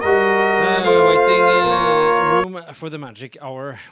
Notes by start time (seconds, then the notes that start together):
0.00 G3 F#4 A#4 D#5
0.83 A3 F4 C5 F5
1.62 A#3 A#4
1.69 C#5